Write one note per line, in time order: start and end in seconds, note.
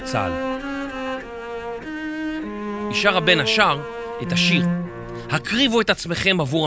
0.00 0.60 C4
0.60 0.90 C#4
0.90 1.20 C4
1.21 1.82 A#3
1.83 2.42 D#4
2.42 3.03 G#3
3.03 3.63 A3
3.64 4.24 A#3
4.24 4.84 F3
4.84 5.45 A#2